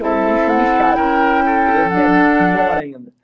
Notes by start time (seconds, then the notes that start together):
0.00 C4 E4 A4 E5
0.48 F#5
0.95 C#4 A#4 G5
1.46 A4
1.88 D4 F#5